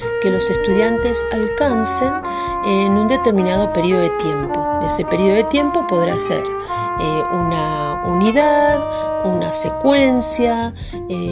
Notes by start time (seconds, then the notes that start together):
0.01 A#4
1.68 F#4
2.23 F4
3.36 D#4
3.90 G#4
4.47 D4
5.00 D#4
5.55 F4
6.09 G4
6.67 F4
8.36 D#4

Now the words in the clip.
que los estudiantes alcancen en un determinado periodo de tiempo. Ese periodo de tiempo podrá ser una unidad, una secuencia,